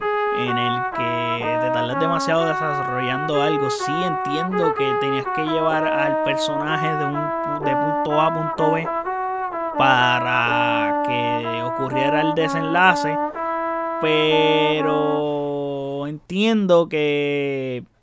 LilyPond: \new Staff \with { instrumentName = "trombone" } { \time 4/4 \tempo 4 = 126 gis'4 fis'4 e'4 dis'4 | cis'4 fis'2 gis'4 | fis'4. gis'16 a'16 gis'4 fis'8 e'8 | dis'2 fis'4 e'4 |
d'4 e'4 d'8 e'8 fis'4 | e'8 d'8 e'4 d'2 | e'4 d'4 cis'4 d'4 | e'2 d'4 cis'4 | }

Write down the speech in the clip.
en el que te tardas demasiado desarrollando algo. Sí entiendo que tenías que llevar al personaje de un de punto A a punto B para que ocurriera el desenlace, pero entiendo que